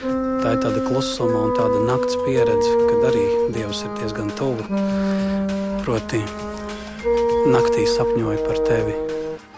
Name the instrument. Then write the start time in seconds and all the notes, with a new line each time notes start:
bassoon
0.00 C4
1.17 B3
2.33 A#3
3.50 G#3
4.67 G3
5.84 G#3
7.02 A#3
8.22 D#3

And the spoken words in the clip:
Tā ir tāda klusuma un tāda nakts pieredze, kad arī Dievs ir diezgan tuvu. Proti, naktī sapņoju par tevi,